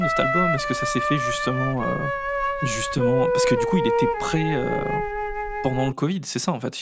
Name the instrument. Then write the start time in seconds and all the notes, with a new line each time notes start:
flute
0.00 E5
0.56 D5
1.78 C#5
2.97 B4
3.56 A#4
4.13 G#4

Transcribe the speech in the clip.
de cet album? Est-ce que ça s'est fait justement, euh, justement? Parce que du coup, il était prêt euh, pendant le Covid, c'est ça en fait.